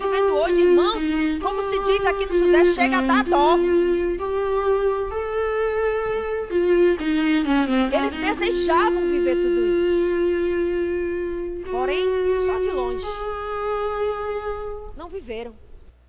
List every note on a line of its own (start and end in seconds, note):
0.00 0.45 G4
0.46 0.92 F4
0.93 1.40 D#4
1.40 2.30 G4
2.30 2.76 F4
2.76 3.23 C4
3.26 4.18 F4
4.18 5.10 G4
5.10 6.50 A4
6.50 6.97 F4
6.99 7.45 D#4
7.45 7.66 C#4
7.66 7.89 C4
7.90 8.12 C#4
8.12 8.35 D#4
8.38 11.64 F4
11.65 13.02 F#4
13.02 14.88 G#4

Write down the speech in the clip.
vivendo hoje, irmãos, como se diz aqui no Sudeste, chega a dar dó. Eles desejavam viver tudo isso. Porém, só de longe. Não viveram.